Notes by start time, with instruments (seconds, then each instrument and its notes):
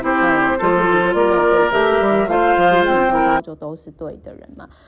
0.00 bassoon C4, clarinet E4, oboe G4, flute C5
0.58 bassoon F3, clarinet F4, oboe A4
1.13 bassoon A#3, oboe A#4, flute D5
1.71 bassoon A3, clarinet G4, flute E5
2.00 bassoon G3
2.27 bassoon A3, clarinet F4, oboe C5, flute F5
2.56 bassoon F3
2.85 bassoon C4, flute G5
3.10 clarinet E4, oboe A#4